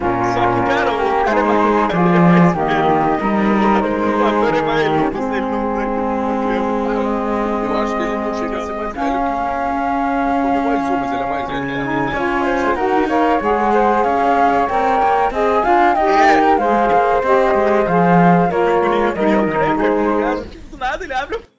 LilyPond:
<<
  \new Staff \with { instrumentName = "flute" } { \time 4/4 \tempo 4 = 94 ais'2 c''4 d''4 | dis''2 c''4 ais'4 | gis'2. dis''4~ | dis''2 f''2~ |
f''2 gis''2 | fis''8 f''8 fis''4 f''4 g''4 | gis''4 g''4 f''4 dis''4 | f''4 cis''4 dis''4 c''4 | }
  \new Staff \with { instrumentName = "flute" } { \time 4/4 f'4. g'8 gis'2 | g'4 ais'4. gis'4 g'8 | gis'1~ | gis'1~ |
gis'2. cis''8 c''8 | ais'8 cis''4 c''8 cis''2 | dis''8 f''8 dis''8 ais'8 c''2~ | c''4 f'4 ais'4 gis'4 | }
  \new Staff \with { instrumentName = "saxophone" } { \time 4/4 cis'2 dis'4 f'4 | ais4 dis'2~ dis'8. cis'16 | c'1~ | c'2 cis'2~ |
cis'2~ cis'8 dis'8 f'4 | fis'8 ais'8 gis'2 ais'4 | gis'8 f'8 g'4 gis'4 g'4 | gis'4 ais'4 dis'2 | }
  \new Staff \with { instrumentName = "cello" } { \time 4/4 ais,4 ais4 gis4 f4 | dis4 g4 gis4 dis4 | gis1~ | gis2 cis'2~ |
cis'2 cis4 cis'4 | dis'4 gis4 cis'4 c'8 ais8 | c'8 d'8 dis'4 gis8 ais8 c'8 gis8 | f4 ais8 gis8 g8 dis8 gis4 | }
>>